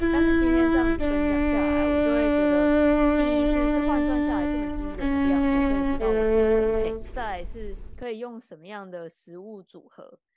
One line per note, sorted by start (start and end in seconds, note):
0.00 0.98 E4
0.98 4.98 D4
4.99 5.99 C#4
5.99 6.99 A3